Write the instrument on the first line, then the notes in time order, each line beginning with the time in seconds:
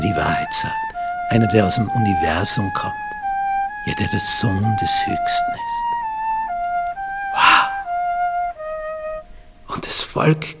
flute
0.00 F5
0.45 A5
0.93 F5
1.86 G5
2.33 G#5
3.22 G5
3.67 G#5
4.62 G5
5.08 F5
5.56 A#5
6.02 A5
6.47 F5
6.94 G5
7.84 F5
8.55 D#5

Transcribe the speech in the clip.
die Wahrheit sagt. Einer, der aus dem Universum kommt. Ja, der der Sohn des Höchsten ist. Wow! Und das Volk